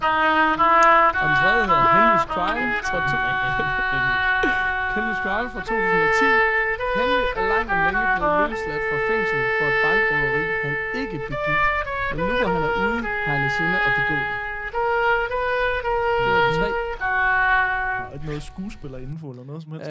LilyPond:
\new Staff \with { instrumentName = "oboe" } { \time 4/4 \tempo 4 = 106 dis'4 e'4 fis'4 e'4 | dis'8 gis'8 fis'2.~ | fis'2 a'2 | b'4 a'8 g'8 fis'8 d'8 a'4~ |
a'1 | d''4 cis''8 b'8 ais'4 gis'4~ | gis'2 ais'4 b'4 | ais'2 fis'2 | }